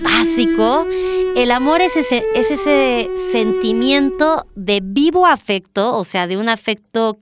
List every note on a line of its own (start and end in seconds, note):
0.00 0.70 E4
0.70 1.43 F#4
1.44 2.18 B4
2.18 2.54 A4
2.54 2.91 G4
2.91 4.37 F#4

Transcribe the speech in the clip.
básico, el amor es ese, es ese sentimiento de vivo afecto, o sea, de un afecto